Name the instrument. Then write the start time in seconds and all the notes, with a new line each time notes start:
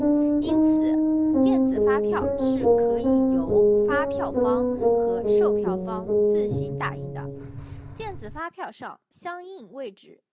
tuba
0.00 D4
0.46 D#4
1.33 C4
1.74 G#3
2.20 C#4
2.38 C4
2.62 A#3
3.03 C4
3.48 G#3
3.89 C#4
4.34 B3
4.81 A#3
5.23 G#3
5.64 F#3
6.06 G#3
6.50 C#3